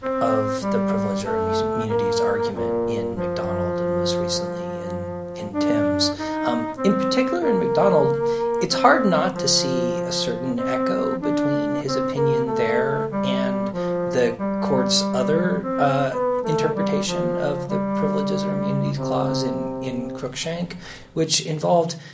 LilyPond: \new Staff \with { instrumentName = "bassoon" } { \time 4/4 \tempo 4 = 95 c'4 g4 a4 ais4 | ais,4 f2.~ | f8. d'4 dis'4 c'4 ais16~ | ais4.~ ais16 c'4 f4~ f16~ |
f8. c'4 d'4 c'8 ais8 a16~ | a8. g4 f4 g4~ g16~ | g8. c'8. b8 a8 g8 f4 | g2 c2 | }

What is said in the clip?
of the privilege or immunities argument in McDonald and most recently in in Timbs, um, in particular in McDonald, it's hard not to see a certain echo between his opinion there and the court's other uh, interpretation of the privileges or immunities clause in in Cruikshank, which involved